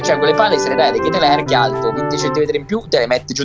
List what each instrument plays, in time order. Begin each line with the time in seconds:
0.00 tuba F#3, trombone D4, horn A4, trumpet D5
0.48 tuba G3, horn G4, trumpet B4
0.73 tuba B3
0.96 tuba E3, trombone C4, trumpet C5
1.20 tuba D3, trombone D4, horn F#4
1.44 tuba C3, trombone E4, horn G4, trumpet B4
1.72 trumpet A4
1.90 tuba D3, trombone D4, horn F#4
2.19 trombone C4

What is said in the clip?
Cioè, quelle palle se le dai che te l'hai che alto, 20 cm in più, te le metti giù